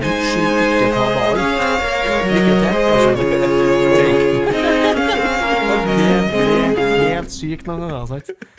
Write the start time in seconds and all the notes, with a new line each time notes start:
0.00 G#3 D#4 C5 G#5
0.91 G#4 D#5
1.35 C#4 C#5 F5
1.58 C4
1.81 A#3 A#4
2.07 G#3
2.22 F#3 D#5
2.70 G#3 G#4 C5
2.94 F#4
3.14 C#3 F4 G#4 C#5
4.50 C4 D#4 D#5
4.93 C#4 F5
5.17 C4
5.39 A#3 A#4
5.61 G#3
5.83 F#3 D#5
6.29 G#3 C4 G#4
6.73 C#3 G#3 F5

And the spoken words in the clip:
guds skyld ikke ta ballen. Lykke til, vær så god. Og da, det ble helt sykt noen ganger, sant?